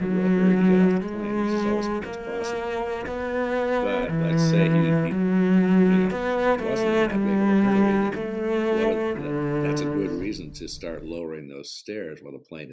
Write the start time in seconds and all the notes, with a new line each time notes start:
0.00 F#3
1.00 G#3
2.04 A#3
3.06 B3
4.08 E3
5.09 F#3
6.10 B3
6.59 A3
7.10 G3
8.14 A3
9.17 D3